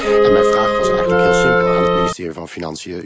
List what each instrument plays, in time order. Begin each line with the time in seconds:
0.00 tuba G#3, clarinet G#4, horn C5, oboe D#5
0.80 tuba F#3
1.05 tuba F3, clarinet A4, oboe F5
1.65 oboe D#5